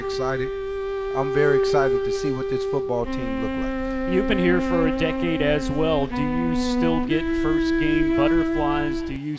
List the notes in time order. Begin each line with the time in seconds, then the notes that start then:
0.00 G4
3.03 C4
6.10 B3
7.09 E4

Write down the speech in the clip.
excited I'm very excited to see what this football team look like You've been here for a decade as well. Do you still get first game butterflies? Do you